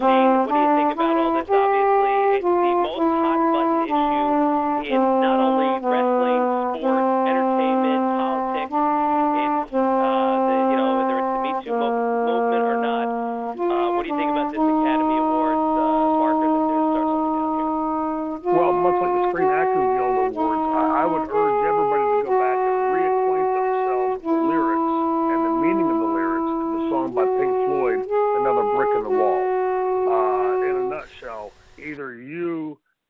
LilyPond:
\new Staff \with { instrumentName = "saxophone" } { \time 4/4 \tempo 4 = 62 c'8 d'8 e'8 g'4 f'8 e'4 | d'4 c'4 b4 c'4~ | c'4 d'4 c'2 | ais2 f'8 d'8 dis'4~ |
dis'2. f'4 | fis'4 dis'4 gis'4 fis'4~ | fis'4 e'2. | fis'4 gis'4 fis'2 | }